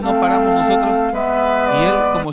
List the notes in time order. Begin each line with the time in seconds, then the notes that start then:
0.00 A3 C4 A4 F5
1.12 G#3 B3 B4 E5
1.66 D5